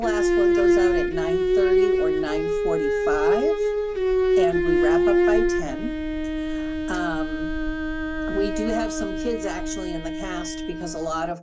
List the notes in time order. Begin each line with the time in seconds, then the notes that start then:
0.03 F4
1.11 F#4
2.26 G#4
3.95 F#4
4.51 F4
5.66 D#4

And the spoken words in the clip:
last one goes out at 9:30 or 9:45, and we wrap up by 10. Um, we do have some kids actually in the cast because a lot of